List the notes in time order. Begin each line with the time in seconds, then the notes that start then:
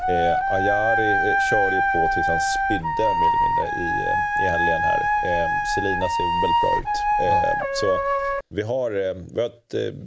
0.00 F#5
0.40 G5
2.83 A#5
3.62 G#5
6.00 A#5
6.84 G#5
7.60 C#5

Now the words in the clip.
Eh, Ayari eh, körde ju på tills han spydde mer eller mindre i, eh, i helgen här. Eh, Selina ser väldigt bra ut. Eh, ja. Så vi har, eh, vi har ett,